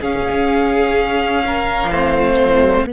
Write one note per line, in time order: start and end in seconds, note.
0.00 1.90 C#4
0.00 1.93 C#4
0.00 1.43 G#4
0.00 2.86 F5
1.46 1.91 A#4
1.90 2.85 A3
1.90 2.86 C4
1.90 2.86 C5